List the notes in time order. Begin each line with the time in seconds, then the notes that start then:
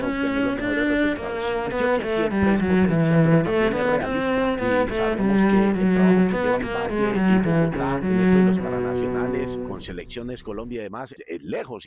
0.00 C#4
0.59 D4
1.16 A#3
1.71 B3
2.02 A3
2.30 G3
2.60 F#3
2.89 E3
3.45 A3
3.72 B3
4.02 C4
4.58 B3
4.89 A3
5.17 G3
5.74 F#3
6.31 B3
6.62 A#3
6.89 G#3
7.15 F#3
7.44 E3
7.75 C#3
8.01 F#3
8.59 B2